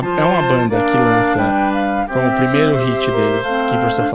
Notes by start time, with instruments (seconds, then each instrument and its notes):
0.00 bassoon F3, clarinet F4, oboe C5, flute A5
0.69 bassoon A#3, clarinet D4, oboe D5, flute F5
1.36 bassoon G3, oboe B4, flute G5
1.73 flute F5
2.06 bassoon C4, clarinet C4, oboe G4, flute E5
2.74 clarinet G4, oboe C5
3.11 bassoon A#3
3.42 bassoon A3, clarinet C4, flute F5
3.95 clarinet D4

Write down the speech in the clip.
É uma banda que lança como primeiro hit deles Keep Yourself